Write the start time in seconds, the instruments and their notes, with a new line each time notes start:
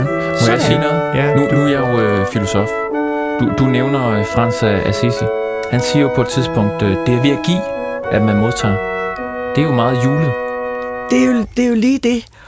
0.00 trombone G4, horn C#5, trumpet E5
0.07 tuba E3
0.59 tuba D3, trombone A4, horn D5, trumpet F#5
1.15 tuba A3, horn C#5, trumpet E5
1.48 trombone G4
1.73 tuba B3, trombone F#4, horn B4, trumpet D5
2.32 tuba C#4, trombone E4, horn A4, trumpet E5
2.89 tuba D4, trombone D4, trumpet F#5
3.45 trombone E4, horn G#4, trumpet E5
4.01 tuba C#4, horn A4
4.31 tuba B3, horn B4
4.60 tuba A3, horn C#5
4.90 tuba G#3
5.15 tuba A3, trumpet F#5
5.73 tuba B3, trombone D#4, horn B4
6.29 tuba E3, trombone E4, trumpet G#5
6.86 tuba E4
7.19 tuba D#4
7.45 tuba C#4, horn C#5
7.75 tuba B3
8.02 tuba A#3, trombone F#4, trumpet F#5
8.58 tuba F#3, horn A#4, trumpet E5
9.16 tuba B3, horn B4, trumpet D#5